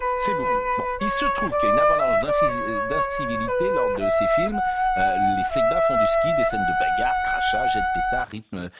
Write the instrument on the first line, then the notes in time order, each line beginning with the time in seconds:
flute
0.00 B4
0.99 C#5
1.50 D5
1.99 E5
2.26 D5
2.48 C#5
3.47 B4
3.99 E5
4.51 F#5
5.50 E5
6.50 F#5